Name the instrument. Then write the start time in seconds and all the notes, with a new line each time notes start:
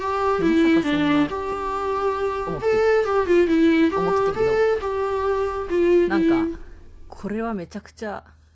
viola
0.00 G4
0.41 E4
0.83 D4
1.29 G4
2.61 A4
3.04 G4
3.26 F4
3.47 E4
3.90 G4
4.35 A4
4.80 G4
5.69 F4
6.10 E4